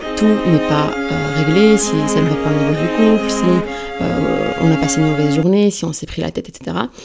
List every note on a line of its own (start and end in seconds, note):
0.00 0.90 C4
0.00 0.93 D#4
0.00 5.43 G#4
0.00 0.89 D#5
0.89 1.80 C#4
0.89 1.84 C#4
0.89 1.80 F5
1.80 2.26 G#3
1.80 2.27 C4
1.80 3.65 D#5
2.27 2.74 A#3
2.27 2.73 C#4
2.75 3.19 C4
2.75 3.15 D#4
3.15 3.64 G#3
3.15 3.60 C4
3.64 5.43 C#4
3.64 5.43 F5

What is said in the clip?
n'est pas euh, réglé, si ça ne va pas au niveau du couple, si euh, on a passé une mauvaise journée, si on s'est pris la tête, etc.